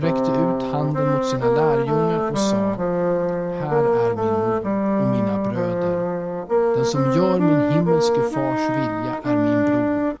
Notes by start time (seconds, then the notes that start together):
0.00 C3
0.93 C4
1.40 A#3
1.85 A3
2.32 G3
2.77 F3
3.69 A#3
4.15 A3
4.63 G3
5.53 F3
6.48 A#3
6.92 C4
7.38 D4
7.85 A#3
8.30 D#4
9.23 D4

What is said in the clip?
räckte ut handen mot sina lärjungar och sa, här är min mor och mina bröder. Den som gör min himmelske fars vilja är min bror